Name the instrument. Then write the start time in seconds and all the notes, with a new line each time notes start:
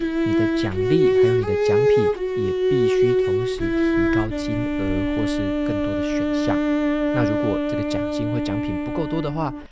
viola
0.00 E4
0.72 F#4
1.42 G#4
2.15 F#4
3.59 E4
4.29 D4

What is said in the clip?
你的奖励还有你的奖品也必须同时提高金额或是更多的选项。那如果这个奖金或奖品不够多的话，